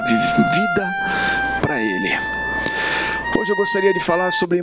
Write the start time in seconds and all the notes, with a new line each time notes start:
0.00 F5
0.79 G5
1.64 A5
3.23 A#5
4.07 A5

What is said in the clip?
vida para Ele. Hoje eu gostaria de falar sobre